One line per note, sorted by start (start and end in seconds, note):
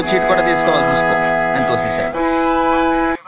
0.00 2.13 E3
0.00 2.13 B3
0.00 2.11 G#4
0.00 2.12 E5
2.12 3.15 E4
2.12 3.15 B4
2.12 3.15 G#5